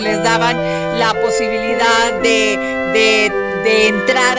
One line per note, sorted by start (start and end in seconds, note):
0.00 1.10 E3
0.00 1.10 B4
0.00 0.56 E5
0.00 1.09 G5
0.56 1.11 D5
1.10 1.64 A3
1.10 2.19 A4
1.10 3.29 C5
1.10 2.19 F5
1.66 2.20 B3
2.19 3.28 C4
2.19 3.83 G4
2.19 3.28 E5
3.28 4.37 G3
3.28 4.37 B4
3.28 4.37 D5
3.83 4.37 F4